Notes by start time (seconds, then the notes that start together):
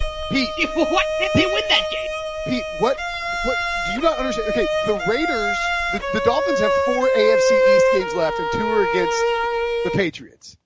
0.00 D#5
2.97 F5
4.00 D#5
4.99 F5
6.00 C#5
7.00 C5
7.99 A#4